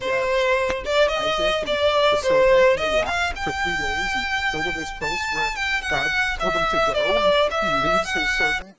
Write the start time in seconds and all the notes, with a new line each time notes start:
0.01 C5
0.85 D5
1.08 D#5
1.66 D5
2.22 C5
2.77 D#5
3.05 F5
3.35 G5
5.00 A5
5.55 G5
5.81 F#5
6.39 E5
6.93 D5
7.51 E5
8.04 F#5